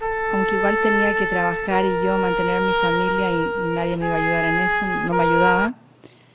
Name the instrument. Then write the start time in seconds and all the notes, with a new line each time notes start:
oboe
0.00 A4
1.70 A#4
4.00 G#4
5.11 A#4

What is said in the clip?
aunque igual tenía que trabajar y yo mantener a mi familia y, nadie me iba a ayudar en eso, no me ayudaba,